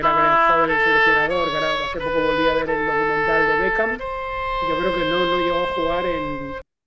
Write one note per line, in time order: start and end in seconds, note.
0.01 0.67 E4
0.67 1.29 A4
1.29 1.95 C#5
1.99 2.65 B4
2.66 3.98 A4
3.99 6.62 C5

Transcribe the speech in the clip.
era Glenn Hodder el seleccionador, que ahora hace poco volví a ver el documental de Beckham, yo creo que no, no llegó a jugar en,